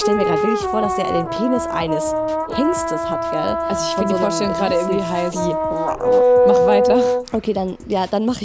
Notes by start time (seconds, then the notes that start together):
0.00 G#4
0.62 F#4
1.25 E4
1.86 D#4
2.51 E4
5.34 D#4
5.97 B3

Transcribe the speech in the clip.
stelle mir gerade wirklich vor, dass der den Penis eines Hengstes hat, gell? Also ich finde die einem Vorstellung gerade irgendwie heiß. Riesenvieh. Mach weiter. Okay, dann ja, dann mache